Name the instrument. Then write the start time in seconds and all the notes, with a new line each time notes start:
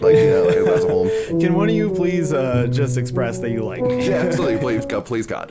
tuba
0.00 A3
1.29 E3
1.87 F#3
2.52 B2
3.13 F#3
3.78 B3
4.39 C#4